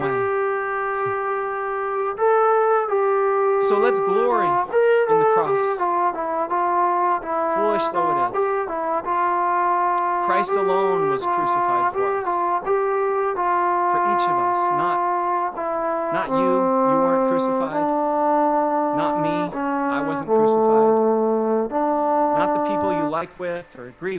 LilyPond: \new Staff \with { instrumentName = "trombone" } { \time 4/4 \tempo 4 = 83 g'2. a'4 | g'2 f'8 ais'8 a'8 g'8 | f'8 e'8 f'4 e'4 f'8 g'8 | e'8 f'2 g'4 f'8~ |
f'8 g'8 f'8 g'4 f'4.~ | f'4. e'4 c'4.~ | c'8 d'2~ d'8 cis'4 | a2 d'2 | }